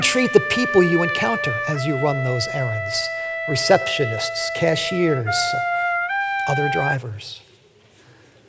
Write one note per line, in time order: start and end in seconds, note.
0.00 1.74 D5
1.75 5.23 E5
5.25 6.08 F5
6.08 6.95 G5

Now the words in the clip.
treat the people you encounter as you run those errands? Receptionists, cashiers, other drivers.